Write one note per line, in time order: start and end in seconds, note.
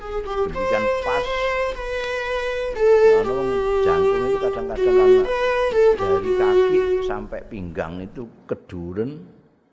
0.00 0.25 G#4
0.25 0.50 G4
0.54 1.03 C5
1.03 1.25 B4
1.25 1.74 C5
1.75 2.74 B4
2.75 3.24 A4
3.24 4.72 G4
4.76 5.24 F#4
5.24 5.72 B4
5.72 5.97 A4
5.98 6.23 G4
6.23 7.22 F#4